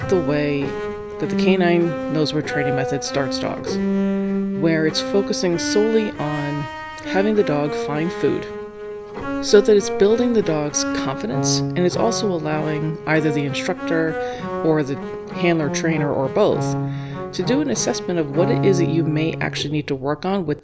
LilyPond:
\new Staff \with { instrumentName = "double bass" } { \time 4/4 \tempo 4 = 98 c'4 gis4 g4 c'4 | b4 c'4 g2 | c'4 d'4 dis'4. d'8 | c'8 ais8 gis2 cis'8 c'8 |
ais8 c'8 gis8 cis'4 cis4 fis8~ | fis8 gis4 ais8 c'8 cis'8 b8 fis8~ | fis8 gis8 fis8 f8 dis8 gis8 cis4 | fis8 dis8 gis4 cis2 | }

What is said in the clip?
the way that the canine Nosework training method starts dogs. where it's focusing solely on having the dog find food so that it's building the dog's confidence and it's also allowing either the instructor or the handler trainer or both to do an assessment of what it is that you may actually need to work on with